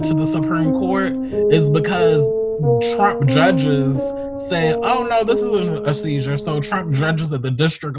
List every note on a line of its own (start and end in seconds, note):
0.00 0.64 D#4
0.64 1.29 C4
1.31 1.96 G#3
1.96 2.62 A3
2.62 3.26 A#3
3.26 3.92 C4
3.94 4.59 C#4
4.59 5.25 A#3
5.25 7.23 G#3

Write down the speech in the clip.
to the supreme court is because trump judges said oh no this isn't a seizure so trump judges at the district